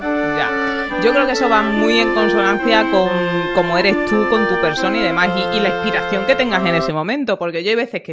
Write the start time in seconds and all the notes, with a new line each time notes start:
0.00 D4 A4 D5 F#5
0.44 C#4
0.88 B3 D4 G5
1.28 C#4 A4 E5 A5
1.53 G4
1.71 D4 F4 D5
1.96 C4
2.15 A#3 G5
2.58 C4 E4 C5
3.01 F3 F4 A5
3.48 F4
3.70 E4
3.87 D4 D5
4.11 C4
4.32 A#3 G5
4.75 C4 E4 C5
4.95 F5
5.19 F3 A4
6.48 C4 G4 E5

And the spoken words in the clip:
ya. Yo creo que eso va muy en consonancia con cómo eres tú, con tu persona y demás, y, la inspiración que tengas en ese momento, porque yo hay veces que